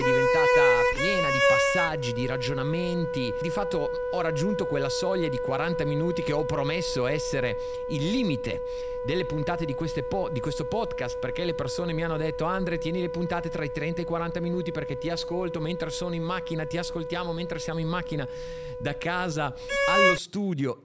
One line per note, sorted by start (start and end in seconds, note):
0.00 0.94 B4
0.97 1.90 C#5
1.91 19.69 B4
19.69 20.16 C#5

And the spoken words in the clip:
è diventata piena di passaggi, di ragionamenti, di fatto ho raggiunto quella soglia di 40 minuti che ho promesso essere il limite delle puntate di, po- di, questo podcast perché le persone mi hanno detto Andre tieni le puntate tra i 30 e i 40 minuti perché ti ascolto mentre sono in macchina, ti ascoltiamo mentre siamo in macchina da casa allo studio